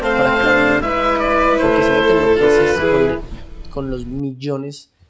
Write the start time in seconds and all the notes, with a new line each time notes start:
0.00 A3 C4 C5 F5
0.42 D4
0.81 G#3 E4 B4 E5
1.19 D5
1.57 A3 C5
2.00 A4
2.36 D3 F4 B4
2.75 E3 E4 G#4